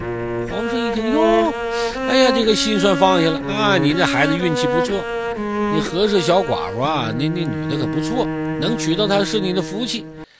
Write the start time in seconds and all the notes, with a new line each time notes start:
0.00 A#2
0.50 A#3
0.97 A3
1.45 A#3
1.94 C4
2.45 C#4
3.41 C#3
3.92 C#4
4.39 B3
4.90 A#3
5.35 G#3
5.86 A#3
6.83 D#3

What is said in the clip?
皇上一听哟，哎呀，这个心算放下了啊！你这孩子运气不错，那何氏小寡妇啊，那那女的可不错，能娶到她是你的福气。